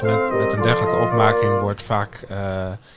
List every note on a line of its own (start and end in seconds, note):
0.00 0.29 A3
0.00 0.57 C4
0.00 0.28 C5
0.00 0.30 F5
0.30 0.58 G3
0.30 0.57 A#4
0.30 0.56 D#5
0.56 1.13 F3
0.56 1.69 F4
0.56 1.11 A4
0.56 0.84 D5
0.85 1.10 D#5
1.10 1.71 A#3
1.10 1.66 A#4
1.10 1.65 D5